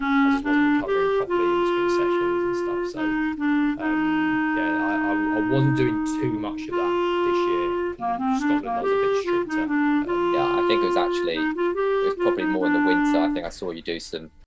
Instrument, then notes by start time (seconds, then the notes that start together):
clarinet
0.00 C#4
0.42 D4
0.84 G4
1.26 F4
2.93 D#4
3.37 D4
3.77 D#4
6.69 F4
7.98 A#3
8.18 C4
8.39 D4
8.63 A#3
8.82 G4
9.23 F4
9.46 D#4
9.66 D4
10.05 F4
11.32 D#4
11.54 F4
11.73 G4
12.16 F4
12.36 D#4
12.58 D4